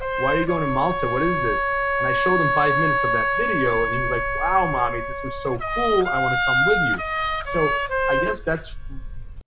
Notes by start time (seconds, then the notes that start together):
0.00 C5
0.47 C#5
5.59 D#5
6.04 F5
6.97 D#5
7.45 C#5
7.89 C5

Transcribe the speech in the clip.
Why are you going to Malta? What is this?" And I showed him five minutes of that video, and he was like, "Wow, mommy, this is so cool! I want to come with you." So I guess that's